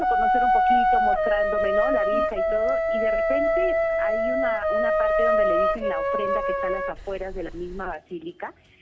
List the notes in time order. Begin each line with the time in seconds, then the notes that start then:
0.00 F#5
1.15 D#5
2.34 E5
4.60 D#5
5.80 C#5